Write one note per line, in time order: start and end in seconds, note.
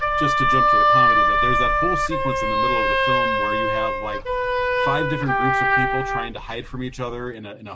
0.00 2.10 D5
2.10 4.20 C5
4.25 5.26 B4
5.26 6.32 G4